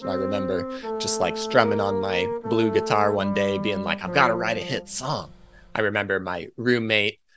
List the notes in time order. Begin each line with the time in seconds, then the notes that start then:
0.00 C4
0.81 A3
1.60 A#3
2.42 A3
3.18 G3
4.04 F3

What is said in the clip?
And i remember just like strumming on my blue guitar one day being like i've got to write a hit song. I remember my roommate